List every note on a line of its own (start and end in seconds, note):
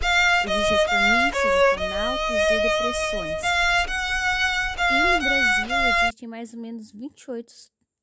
0.02 0.46 F5
0.47 0.87 D#5
0.87 1.31 F5
1.33 1.77 C#5
1.77 3.42 D#5
3.42 3.86 F5
3.87 4.76 F#5
4.77 5.20 F5
5.20 5.64 F#5
5.69 6.11 F5